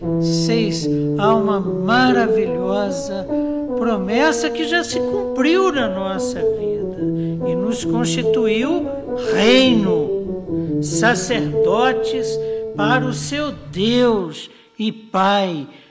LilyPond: \new Staff \with { instrumentName = "tuba" } { \time 4/4 \tempo 4 = 146 e2 d4 g4 | fis4 g8 a8 b4 cis'4 | d'4 b4 ais2 | b2 cis'4 b8 a8 |
gis8 fis8 e4 b4 e4 | a4 d'8 cis'8 b8 a8 g8 e8 | a8 g8 fis8 e8 d8 e8 fis8 d8 | a2. d4 | }